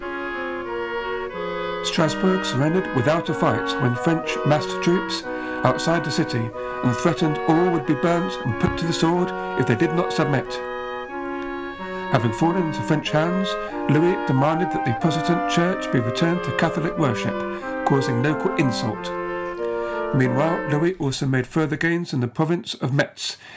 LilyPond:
<<
  \new Staff \with { instrumentName = "flute" } { \time 4/4 \tempo 4 = 92 cis''2. dis''4 | b'4 cis''4 dis''4 cis''4 | b'2 dis''4 fis''4 | gis''2 fis''2 |
gis''2 ais''2 | dis''4 gis''4 g''4 f''4 | dis''4 d''2 c''4~ | c''2 d''4 c''4 | }
  \new Staff \with { instrumentName = "oboe" } { \time 4/4 gis'4 ais'4 b'4 ais'4 | gis'4 fis'4. b'8 ais'4 | fis'2 b'4 cis''4 | dis''4 cis''8 b'8 ais'4 cis''4 |
dis''4 cis''2. | c''4 ais'4. c''8 d''4~ | d''8 c''4. b'4 g'4 | f'8 g'8 a'4 ais'4 a'4 | }
  \new Staff \with { instrumentName = "clarinet" } { \time 4/4 f'4. fis'8 gis'4 dis'4~ | dis'4 cis'4 b8 fis'4 e'8 | dis'2 fis'2~ | fis'4 f'4 fis'2~ |
fis'4 f'4 fis'8 f'8 dis'4 | gis'4 f'4 dis'4 d'4 | dis'8 g'8 gis'4 g'8 f'8 dis'8 d'8 | c'4 f'2 dis'4 | }
  \new Staff \with { instrumentName = "bassoon" } { \time 4/4 cis'8 c'8 ais4 f4 g4 | gis4 ais4 b8 dis8 fis4 | b,2 b4 ais4 | b4 cis'4 fis4 ais4 |
b4 cis'4 fis4 g4 | gis4 d'4 dis'4 b4 | c'4 f4 g4 c'8 ais8 | a8 g8 f4 ais8 a8 g8 fis8 | }
>>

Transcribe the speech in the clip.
Strasbourg surrendered without a fight when French massed troops outside the city and threatened all would be burnt and put to the sword if they did not submit. Having fallen into French hands, Louis demanded that the Protestant church be returned to Catholic worship, causing local insult. Meanwhile, Louis also made further gains in the province of Metz